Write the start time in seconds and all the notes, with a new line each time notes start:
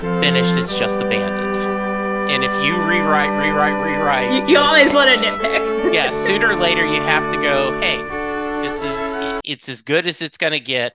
0.00 F3 C4 A4 F5
0.67 G3 B3 G4 D5
2.68 D4 B4
4.72 E5
5.38 A3 C#4 A4
5.77 D5
6.05 D3 A3 F#4
8.09 D4 F#4 A4
8.77 C#4 E4 E5
9.12 F#5